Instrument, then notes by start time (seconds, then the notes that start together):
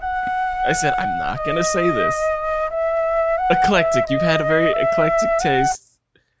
flute
0.00 F#5
1.35 D#5
2.70 E5
3.37 F#5
3.72 E5
4.06 D#5
4.72 E5
5.39 F#5